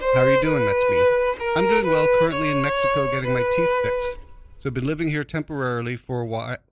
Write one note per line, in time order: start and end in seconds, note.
0.00 0.44 C5
0.44 1.36 B4
1.39 1.83 A#4
1.83 2.30 B4
2.30 3.23 C#5
3.23 4.15 B4